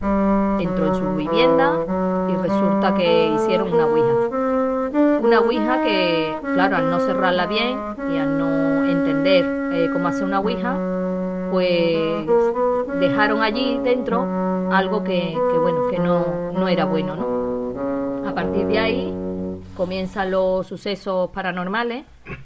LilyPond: \new Staff \with { instrumentName = "bassoon" } { \time 4/4 \tempo 4 = 98 g4 fis4 e4 fis4 | g4 a4 ais4 c'4 | d'8 ais8 dis'4. cis'8 c'4 | gis4 cis'2.~ |
cis'4 fis2~ fis8 gis8 | ais8 b8 cis'4 cis4 fis4~ | fis4 b4 f4 fis4 | b,4 cis4 fis,2 | }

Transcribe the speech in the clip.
Entró en su vivienda y resulta que hicieron una ouija. Una ouija que, claro, al no cerrarla bien y al no entender eh, cómo hacer una ouija, pues dejaron allí dentro algo que, que bueno, que no, no era bueno, ¿no? A partir de ahí comienzan los sucesos paranormales,